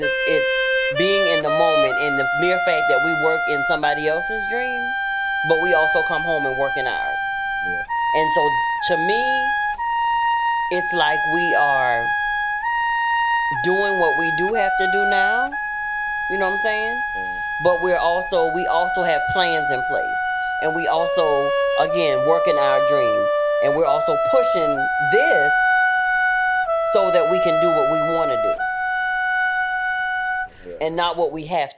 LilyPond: \new Staff \with { instrumentName = "clarinet" } { \time 4/4 \tempo 4 = 63 c''4 d''8 dis''8 f''2 | g''1~ | g''16 ais''4 gis''4 ais''4 gis''8.~ | gis''4~ gis''16 ais''4 gis''4 fis''8.~ |
fis''16 gis''2. fis''8.~ | fis''2 cis''4 d''4~ | d''4 e''4 fis''2 | e''2 fis''2 | }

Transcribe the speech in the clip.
it's it's being in the moment and the mere fact that we work in somebody else's dream, but we also come home and work in ours. Yeah. And so to me, it's like we are doing what we do have to do now. You know what I'm saying? Mm. But we're also we also have plans in place. And we also again working our dream. And we're also pushing this so that we can do what we want to do Yeah. and not what we have